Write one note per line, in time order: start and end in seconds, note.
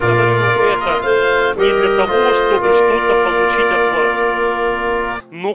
0.00 0.53 A#2
0.00 1.56 F4
0.00 1.03 A#4
0.00 0.79 D5
0.54 1.04 A#3
0.79 1.01 D#5
1.01 1.55 A3
1.01 1.55 C5
1.01 1.53 F5
1.55 2.07 G3
1.55 2.06 G4
1.55 2.08 A#4
1.55 2.62 D#5
2.06 2.61 A3
2.06 5.19 F4
2.06 2.60 C5
2.60 5.20 A#3
2.60 5.20 A#4
2.60 5.20 D5